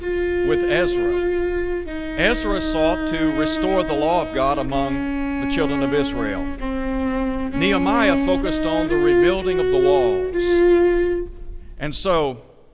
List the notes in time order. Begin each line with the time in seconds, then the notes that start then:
0.00 F4
1.85 D#4
4.70 C#4
6.59 C4
7.51 C#4
8.43 D#4
8.88 F4
9.39 F#4
10.32 F4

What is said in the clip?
with Ezra. Ezra sought to restore the law of God among the children of Israel. Nehemiah focused on the rebuilding of the walls. And so,